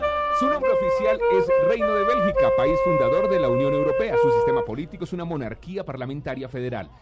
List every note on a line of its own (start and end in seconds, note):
0.00 0.58 D5
0.60 1.18 C5
1.18 1.46 A#4
1.46 1.75 C5
1.78 2.33 D5
2.33 4.08 C5
4.09 4.67 A#4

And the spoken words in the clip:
Su nombre oficial es Reino de Bélgica, país fundador de la Unión Europea. Su sistema político es una monarquía parlamentaria federal.